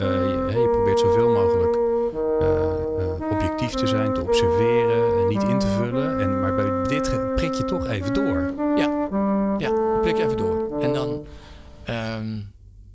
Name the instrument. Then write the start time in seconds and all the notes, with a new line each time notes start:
bassoon
0.00 C4
0.53 A#3
2.11 D#3
3.18 D#4
3.71 C4
4.26 A#3
5.33 G3
5.90 C4
7.98 C#4
8.56 D4
9.10 G3
9.61 A3
10.68 D3